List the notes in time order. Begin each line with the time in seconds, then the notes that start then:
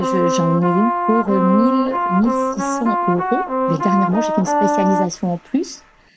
0.00 C4
0.62 F4
1.26 C4
1.91 F4
2.25 C4
2.56 C#4
2.85 F4
3.18 F#4
3.47 C4
3.79 F4
4.12 D#4
4.45 D4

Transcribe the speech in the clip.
j'en ai, eu pour 1000, 1600 euros. Mais dernièrement, j'ai fait une spécialisation en plus